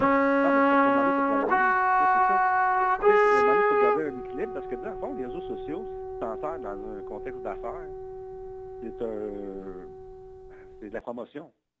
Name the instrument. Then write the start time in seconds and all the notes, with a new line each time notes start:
trombone
0.00 C#4
1.50 F#4
3.02 G#4
3.98 F#4